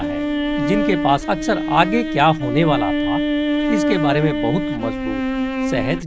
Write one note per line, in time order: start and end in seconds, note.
0.00 1.20 D4
1.20 2.39 D#4
2.39 4.79 D4
4.79 5.99 C4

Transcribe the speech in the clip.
है, जिनके पास अक्सर आगे क्या होने वाला था, इसके बारे में बहुत मज़बूत सहज